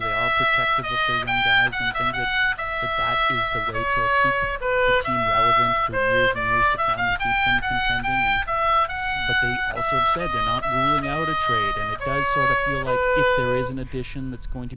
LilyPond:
\new Staff \with { instrumentName = "oboe" } { \time 4/4 \tempo 4 = 140 e''2 dis''4 g''4 | fis''8 e''8 fis''4 e''2~ | e''8. cis''2 b'4 e''16~ | e''4.~ e''16 c''4 d''4 e''16~ |
e''16 f''8 g''4 fis''4 g''4 e''16~ | e''8. fis''2 e''4 dis''16~ | dis''8. e''4 dis''2~ dis''16 | cis''2 b'2 | }